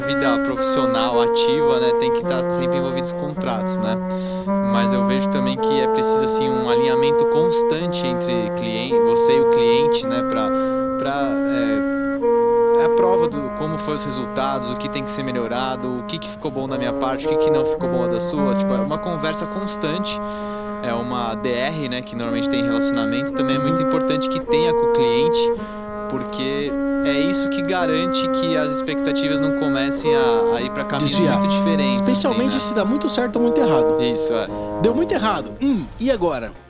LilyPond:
\new Staff \with { instrumentName = "bassoon" } { \time 4/4 \tempo 4 = 54 cis'8 c'8 ais4 f4 fis4 | g4 a4 ais4 f4 | ais4 c'4 cis'4 ais4 | gis2. cis8 dis8 |
f8 g8 gis2. | cis'4 c'4 ais4 gis4 | cis'4 c'4 cis'4 ais8 gis8 | g4 gis4 dis4 gis,4 | }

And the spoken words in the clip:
vida profissional ativa, né, tem que estar sempre envolvido os contratos, né? Mas eu vejo também que é preciso, assim, um alinhamento constante entre cliente, você e o cliente, né, pra é, é a prova do como foram os resultados, o que tem que ser melhorado, o que, que ficou bom da minha parte, o que, que não ficou bom da sua. Tipo, é uma conversa constante. É uma DR, né? Que normalmente tem em relacionamentos. Também é muito importante que tenha com o cliente, porque é isso que garante que as expectativas não comecem a, a ir para caminhos Desviar. muito diferentes. Especialmente assim, né? se dá muito certo ou muito errado. Isso, é. Deu muito errado. Hum, e agora?